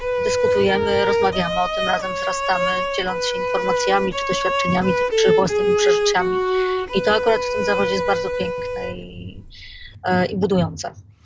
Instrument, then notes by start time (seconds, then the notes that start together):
violin
0.00 B4
0.66 A#4
1.32 D#5
2.01 C#5
3.07 B4
4.12 C#5
4.81 B4
5.10 A4
5.48 G#4
6.18 F#4
6.88 B4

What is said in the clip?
dyskutujemy, rozmawiamy o tym, razem wzrastamy, dzieląc się informacjami, czy doświadczeniami, czy własnymi przeżyciami. I to akurat w tym zawodzie jest bardzo piękne i, e, i budujące.